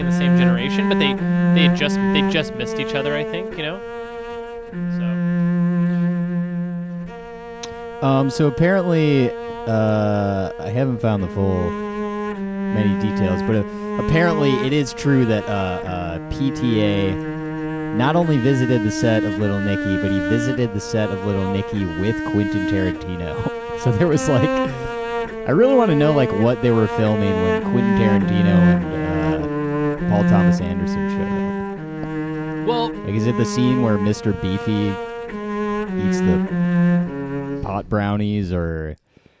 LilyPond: \new Staff \with { instrumentName = "cello" } { \time 4/4 \tempo 4 = 51 f8 g8 f8 g8 a4 ais4 | f2 ais2~ | ais4. gis4 g4 gis8~ | gis8 ais4 dis2 dis'8~ |
dis'8 d'4 ais4 dis'4 ais8~ | ais8 c'8 ais8 a4 ais8 a8 g8 | f8 dis8 d8 f8 g4 dis4 | gis4 ais4 gis8 fis8 f8 cis8 | }